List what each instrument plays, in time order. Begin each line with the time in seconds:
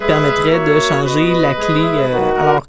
0.00 bassoon G#3, clarinet G#4, oboe B4, flute E5
0.48 bassoon A#3, clarinet F#4, oboe C#5
1.04 bassoon B3, oboe B4, flute D#5
1.56 bassoon G#3, clarinet G#4
1.81 flute E5
2.10 bassoon D#3, clarinet F#4, flute F#5
2.34 oboe A#4